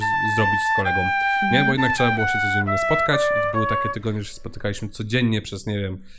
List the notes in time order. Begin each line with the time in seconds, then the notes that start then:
0.00 A5
0.84 G5
1.76 A5
1.97 G5
2.18 F#5
2.66 E5
3.11 D5
3.53 C#5